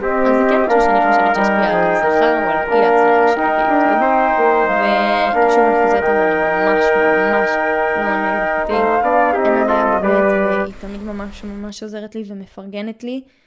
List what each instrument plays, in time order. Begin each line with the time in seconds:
0.00 trombone C4, bassoon C4, trumpet G4, flute D#5
0.67 bassoon A#3, trombone D4, trumpet A#4, flute F5
1.03 bassoon G#3
1.33 bassoon G3, trombone D#4, flute G5
1.68 bassoon F3, trumpet G#4
2.00 bassoon D#3, trumpet A#4
2.68 bassoon A#3, trombone D4, flute F5
3.34 bassoon D#4, trombone D#4, flute G5
3.67 bassoon D4
3.98 bassoon C4, trumpet C5
4.37 bassoon A#3
4.67 bassoon G#3, flute F5
5.33 bassoon A#3, trombone D4, trumpet A#4
6.00 bassoon D#3, trombone D#4, flute G5
8.02 bassoon D#4
8.68 bassoon A3, trumpet C5, flute F5
9.01 bassoon B3, trombone D4, trumpet D5
9.33 bassoon C4, trombone D#4, trumpet G4, flute D#5
9.67 trombone F4, trumpet A4
10.02 bassoon G3, trombone G4, trumpet B4, flute D5